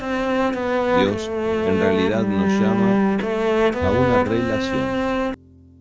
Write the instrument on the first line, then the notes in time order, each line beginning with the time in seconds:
cello
0.00 C4
0.54 B3
1.08 A3
2.11 G3
3.21 A3
3.73 B3
4.26 C4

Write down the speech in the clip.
Dios en realidad nos llama a una relación.